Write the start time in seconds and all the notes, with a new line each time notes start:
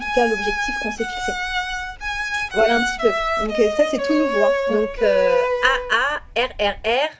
0.00 G#5
0.97 F#5
2.00 G#5
2.50 F#5
2.98 E5
3.48 D#5
3.98 C#5
4.96 B4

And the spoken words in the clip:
tout cas à l'objectif qu'on s'est fixé. Voilà un petit peu. Donc ça, c'est tout nouveau. Hein. Donc euh, A-A-R-R-R,